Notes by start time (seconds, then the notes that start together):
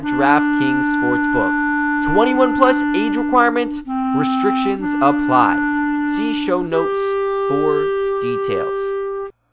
0.00 D4
3.84 C4
4.78 D4
6.70 G4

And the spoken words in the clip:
DraftKings Sportsbook. 21 plus age requirement, restrictions apply. See show notes for details.